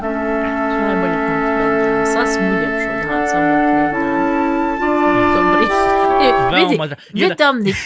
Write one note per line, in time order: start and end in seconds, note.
0.00 3.04 A3
0.00 3.04 C#4
0.00 4.81 A4
0.00 3.06 E5
3.04 3.91 D4
3.04 3.90 D4
3.04 3.92 F#5
3.90 4.77 C#4
3.90 4.77 E4
3.90 5.66 A5
4.77 5.67 D4
4.77 5.64 F4
4.77 6.08 D5
5.66 6.53 E4
5.66 6.53 G4
5.66 6.53 G5
6.08 6.51 C#5